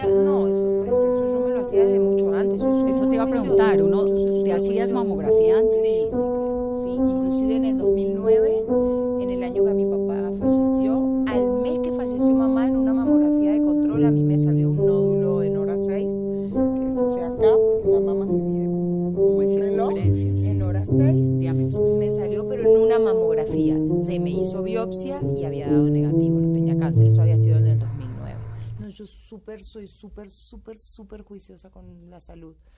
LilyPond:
\new Staff \with { instrumentName = "tuba" } { \time 4/4 \tempo 4 = 69 g4 b4 g4 c'4 | g2 a4 b4 | c'4 g8 a8 b4 g4 | c'4 b4 c'4 d'4 |
d4 g2 c'8 b8 | a8 g8 f4 g4 g,4 | c4 gis4 a4 dis8 f8 | fis4 cis8 d8 e4 a,4 | }